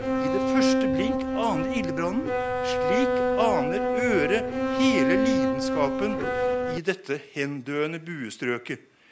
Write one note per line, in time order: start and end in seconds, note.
0.00 2.25 C4
2.25 4.50 B3
4.50 6.20 C4
6.21 6.78 B3